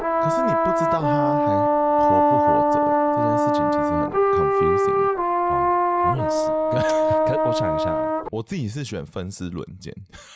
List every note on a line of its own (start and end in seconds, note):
0.00 1.00 E4
1.00 4.10 D4
4.13 5.16 G4
5.16 6.16 F4
6.16 8.23 D#4